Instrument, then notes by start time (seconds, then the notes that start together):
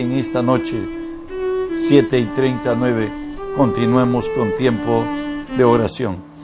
viola
0.01 E4
1.29 F#4
1.69 E4
2.11 D4
3.37 G4
4.19 A4
4.62 D4
5.48 C4
5.64 D4